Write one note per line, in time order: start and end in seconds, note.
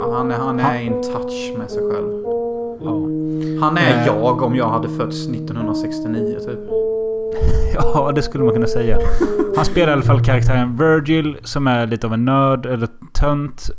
0.00 0.83 A#3
0.86 1.69 B3
1.69 2.24 G#3
2.24 2.79 A#3
2.80 5.58 D#3
5.59 6.14 D#4
6.14 6.67 G#3
6.67 7.79 A3
7.79 8.35 A#3
8.36 8.92 A3
8.92 9.20 A#3
9.21 9.47 G#3
9.47 9.71 G3
9.71 9.99 D#3
10.03 10.58 A#2